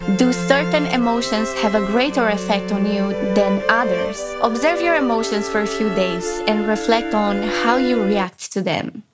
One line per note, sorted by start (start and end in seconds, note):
0.00 1.03 F3
0.00 1.03 A4
0.00 3.09 C5
0.00 1.01 F5
1.01 2.07 C4
1.01 2.07 G4
1.01 2.04 E5
2.07 3.08 F#3
2.07 4.14 A4
2.07 5.17 D5
3.08 3.60 G3
3.08 3.59 B4
3.59 4.15 A3
3.59 4.11 C5
4.14 5.18 B3
4.14 6.19 G4
4.14 5.18 D5
5.17 6.19 C#4
5.17 7.25 A4
5.17 6.21 E5
6.19 8.26 D4
6.19 6.70 F4
6.19 8.26 F5
6.72 7.24 E4
7.24 8.26 F4
7.24 8.26 B4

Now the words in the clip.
Do certain emotions have a greater effect on you than others? Observe your emotions for a few days and reflect on how you react to them.